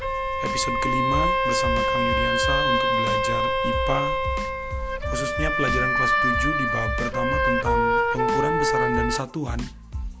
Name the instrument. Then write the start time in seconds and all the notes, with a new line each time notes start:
oboe
0.00 C5
5.00 D5
7.12 C5
7.64 A#4
8.16 A4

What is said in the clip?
episode kelima bersama Kang Yudiansa untuk belajar IPA khususnya pelajaran kelas 7 di bab pertama tentang pengukuran besaran dan satuan.